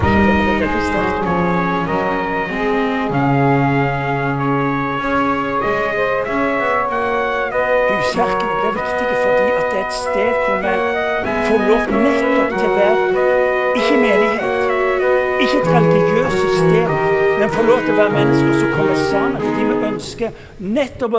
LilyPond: <<
  \new Staff \with { instrumentName = "trumpet" } { \time 4/4 \tempo 4 = 96 dis''4 c''4 cis''4 dis''4~ | dis''4 f''2 cis''4~ | cis''4 dis''4 e''4 fis''4 | dis''4 cis''4 dis''2 |
e''4 fis''4 gis''4 e''4 | fis''4 dis''4 e''4 fis''8 e''8 | dis''4 cis''2 dis''4 | b'4 ais'2 gis'4 | }
  \new Staff \with { instrumentName = "saxophone" } { \time 4/4 ais'4 gis'2 ais'4 | gis'1 | cis''4. c''8 cis''2 | b'4 ais'4 b'2~ |
b'4 cis''8 dis''8 e''8 dis''8 cis''8 b'8 | ais'4 b'2 cis''4 | b'2 ais'2~ | ais'8 gis'4. g'4 dis'4 | }
  \new Staff \with { instrumentName = "viola" } { \time 4/4 dis'2 cis'2 | c'4 cis'2. | gis'2. fis'4~ | fis'1~ |
fis'2 b4 cis'4 | fis'2 gis'4 fis'4~ | fis'4 gis'4 fis'4 g'4 | dis'4 e'4 dis'8 cis'8 b4 | }
  \new Staff \with { instrumentName = "double bass" } { \time 4/4 g4 gis8 fis8 f4 fis4 | gis4 cis2. | cis'4 gis4 cis'8 b8 ais4 | b4 fis4 b2~ |
b4 ais4 gis4 ais4 | fis4 b4 ais8 gis8 ais4 | b4 e4 fis8 e8 dis4 | gis4 cis4 dis4 gis4 | }
>>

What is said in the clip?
Det er ikke det, men det er et veldig sterkt ord. Huskjerkene blir viktige fordi det er et sted hvor vi får lov nettopp til å være ikke menighet, ikke et religiøst system, men får lov til å være mennesker som kommer sammen fordi vi ønsker nettopp